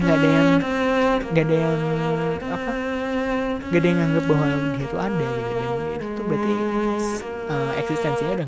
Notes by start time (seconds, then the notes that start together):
0.01 C#4
0.61 C4
1.21 A#3
2.41 C4
3.61 C#4
4.80 A#3
6.00 G#3
7.20 A#3